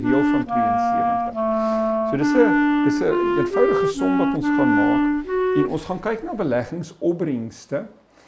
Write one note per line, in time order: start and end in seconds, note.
0.00 0.44 D4
0.46 1.32 A#3
1.32 2.17 A3
2.17 3.05 D4
3.07 3.50 F4
3.50 3.93 G4
3.93 4.37 C#4
4.39 5.24 D4
5.24 5.68 F#4